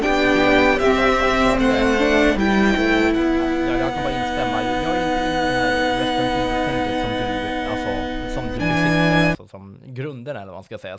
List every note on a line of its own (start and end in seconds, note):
0.00 0.78 D4
0.00 1.58 G4
0.00 0.79 G5
0.07 0.79 B3
0.79 1.57 C4
0.79 1.98 C4
0.79 1.57 E5
1.58 2.35 A3
1.58 2.36 C5
1.58 2.37 F#5
1.98 2.37 D4
2.35 2.74 G3
2.35 3.93 E4
2.35 9.35 B4
2.35 3.13 G5
2.76 3.15 A3
3.13 8.60 B3
3.13 8.59 F#5
3.93 8.58 D#4
8.58 9.35 E3
8.58 9.35 D4
8.58 9.35 G#5